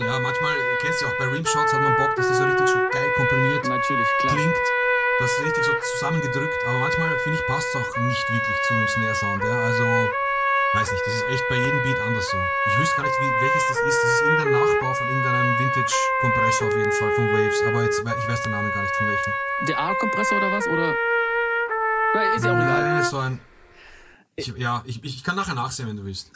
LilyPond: \new Staff \with { instrumentName = "trumpet" } { \time 4/4 \tempo 4 = 83 b'2 a'4 fis'4 | b'4 cis''4 b'4. ais'8 | b'2. cis''4~ | cis''4 b'4 cis''4 b'4~ |
b'4 cis''4 c''4 ais'4 | gis'8 cis''4. c''4 gis'4~ | gis'4 cis''2~ cis''8 c''8~ | c''8 ais'4. a'4 f'4 | }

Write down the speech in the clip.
Ja, manchmal kennst du ja auch bei Rimshots hat man Bock, dass die so richtig so geil komprimiert Natürlich, klar. klingt. Das ist richtig so zusammengedrückt. Aber manchmal finde ich passt es auch nicht wirklich zu einem Snare Sound. Ja, also weiß nicht. Das ist echt bei jedem Beat anders so. Ich wüsste gar nicht, wie, welches das ist. Das ist irgendein Nachbau von irgendeinem Vintage Kompressor auf jeden Fall von Waves. Aber jetzt ich weiß den Namen gar nicht von welchem. Der A-Kompressor oder was? Oder? Na, Ist ja auch egal. Nein, so ein. Ich, ja, ich, ich kann nachher nachsehen, wenn du willst.